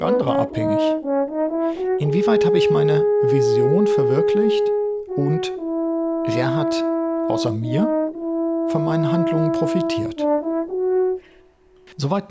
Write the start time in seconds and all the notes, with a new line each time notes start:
0.00 B3
0.22 C#4
0.51 D#4
1.01 C#4
1.27 D#4
1.49 E4
1.76 F#4
2.03 G#4
5.07 F#4
5.57 E4
7.62 D#4
8.13 E4
10.16 D4
10.41 E4
10.68 F#4